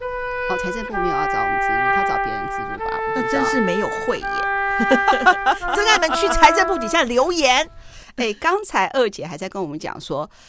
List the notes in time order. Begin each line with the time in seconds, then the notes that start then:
0.00 B4
0.91 G4
2.78 A4
4.21 G4
5.60 F4
6.06 E4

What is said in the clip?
哦，财政部没有要找我们置入，他找别人置入吧？那真是没有慧眼。真爱们去财政部底下留言。哎，刚才二姐还在跟我们讲说，